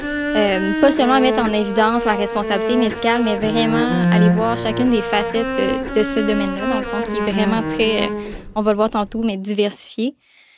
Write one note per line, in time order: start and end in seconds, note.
0.00 0.49 D4
0.51 0.96 D#4
0.96 1.45 A3
1.47 2.41 A#3
2.41 2.90 A3
2.93 3.41 A#3
3.42 3.89 D#3
3.89 4.38 F3
4.39 4.87 A#2
4.87 5.34 A#3
5.34 5.83 C4
5.88 6.59 C#4
6.59 6.83 C4
6.83 7.06 A#3
7.06 7.31 G#3
7.31 7.56 G3
7.56 7.80 D#3
7.82 8.31 G#3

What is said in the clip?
Euh, pas seulement mettre en évidence la responsabilité médicale, mais vraiment aller voir chacune des facettes de, ce domaine-là, dans le fond, qui est vraiment très, euh, on va le voir tantôt, mais diversifié.